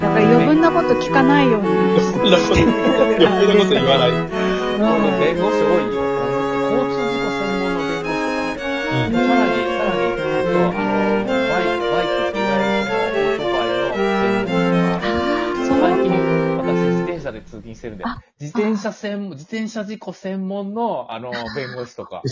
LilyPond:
<<
  \new Staff \with { instrumentName = "violin" } { \time 4/4 \tempo 4 = 112 e'4 b'2 a'4 | b'4 cis''4 dis''4 e''4 | dis''4 cis''4 c''4 cis''4~ | cis''4 f''4. fis''8 gis''4 |
fis''4 f''4 cis''4 c''4 | ais'4 f''4 d''4 g''8 f''8~ | f''8 e''8 d''4 e''4 f''8 dis''8 | d''4 c''4 ais'4 a'4 | }
  \new Staff \with { instrumentName = "clarinet" } { \time 4/4 b4 fis'4 g'4 fis'4 | e'2 fis'4 gis'4 | fis'4 e'8 fis'8 gis'2~ | gis'1 |
cis''4 c''4. ais'4 a'8 | ais'4 c''4 ais'8 c''8 d''4 | cis''4 d''8 c''8 ais'4 a'4 | f'2 g'4 f'4 | }
  \new Staff \with { instrumentName = "saxophone" } { \time 4/4 g4 b4 e'4 cis'4 | b4 a2 b4 | a8 b8 cis'4 dis'4 cis'4~ | cis'2. dis'4 |
cis'8 dis'8 f'2 fis'8 f'8 | d'4 c'8 f'4. ais'4 | a'8 g'8 f'4 g'4 c'4 | ais4 c'2. | }
  \new Staff \with { instrumentName = "cello" } { \time 4/4 e4 dis4 e4 fis4 | gis4 a4 fis4 e4 | fis8 gis8 a4 gis4 cis4~ | cis2 cis'4 c'4 |
ais4 a4 ais4 dis8 f8 | g4 a4 ais4 g4 | a4 ais4 g4 f4 | ais4 a4 e4 f4 | }
>>